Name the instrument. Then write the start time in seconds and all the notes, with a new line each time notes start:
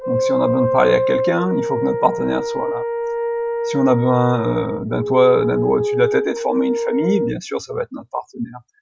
horn
0.00 C5
1.37 A#4
4.89 G#4
6.29 A#4